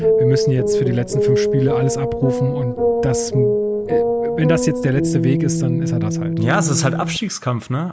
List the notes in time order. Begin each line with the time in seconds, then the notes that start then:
0.00 A3
0.57 G#3
0.83 F#3
1.12 G#3
1.67 A#3
2.21 B3
2.77 A#3
3.31 G#3
3.88 A#3
4.41 B3
4.93 E3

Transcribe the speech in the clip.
Wir müssen jetzt für die letzten fünf Spiele alles abrufen und das wenn das jetzt der letzte Weg ist, dann ist er das halt. Ja, es ist halt Abstiegskampf, ne?